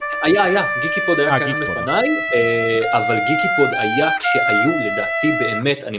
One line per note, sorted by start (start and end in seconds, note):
0.00 1.87 D5
1.87 2.80 E5
2.81 3.72 F5
3.72 4.19 G5
4.23 4.67 F5
4.67 5.61 E5